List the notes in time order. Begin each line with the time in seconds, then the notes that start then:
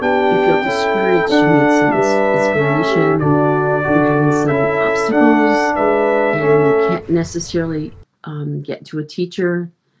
0.00 B3 D4 G4 G5
0.62 C#4 E4 A4
1.29 D4 F#5
1.91 G3 B4 E5
2.53 A3 C#4 A4
2.88 G4
3.19 D3 D4 F#4 D5
3.83 D4 F#4 A4
4.47 C#4 E4 E5
5.11 D4 F#5
5.75 G#3 B4 E5
6.38 A3 C#4 A4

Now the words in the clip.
you feel discouraged, you need some inspiration, you're having some obstacles, and you can't necessarily um, get to a teacher,